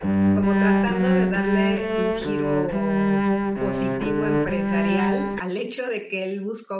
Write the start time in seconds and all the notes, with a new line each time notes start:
0.02 G2
0.42 G3
0.89 F#3
1.36 G3
1.76 A3
2.24 D3
2.71 G3
3.56 C3
4.04 D3
4.48 G3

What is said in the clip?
como tratando de darle un giro positivo empresarial al hecho de que él buscó a